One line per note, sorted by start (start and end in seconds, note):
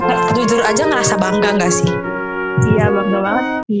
0.00 0.40 F3
0.00 0.81 F4
0.00 0.39 A4
0.00 0.39 C5
0.39 0.62 A#3
0.39 1.20 A#4
0.39 0.80 C#5
0.62 0.81 G#3
0.81 1.21 G3
0.81 1.61 D#4
0.81 0.99 D#5
0.99 1.19 C#5
1.22 1.41 G#3
1.22 2.03 G#4
1.22 1.62 B4
1.41 1.62 F#3
1.61 2.03 F3
1.61 3.23 C#4
1.61 1.83 C#5
1.85 2.03 B4
2.03 2.64 F#3
2.03 3.06 F#4
2.03 2.84 A#4
2.64 2.82 G#3
2.82 3.23 A#3
2.82 3.23 C#5
3.06 3.22 F4
3.22 3.63 C4
3.22 3.63 D#4
3.22 3.63 F#5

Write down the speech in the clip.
jujur aja ngerasa bangga gak sih? Iya bangga banget sih.